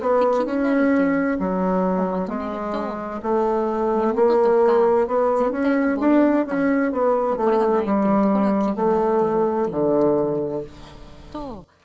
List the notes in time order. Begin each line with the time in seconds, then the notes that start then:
0.00 B3
0.45 C#4
1.39 F#3
2.28 G#3
3.22 A3
4.15 A#3
5.07 B3
5.51 C#4
6.00 D4
6.46 C#4
6.92 B3
7.36 A3
7.85 G3
8.75 A3
9.71 D3